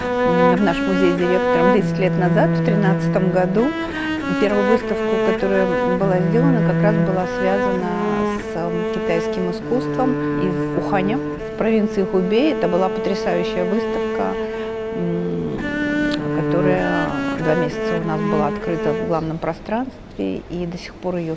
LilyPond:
\new Staff \with { instrumentName = "cello" } { \time 4/4 \tempo 4 = 100 b4 cis'4 b4 e4~ | e2 e'8 dis'8 cis'8 b8 | a4 b4 e2 | b4 gis4 a2 |
d2. a4~ | a1~ | a2 d'4 d4 | d'8 cis'8 b8 a8 gis4 a4 | }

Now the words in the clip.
в наш музей директором 10 лет назад, в 2013 году, первую выставку, которая была сделана, как раз была связана с китайским искусством из Уханя в провинции Хубей. Это была потрясающая выставка которая два месяца у нас была открыта в главном пространстве, и до сих пор ее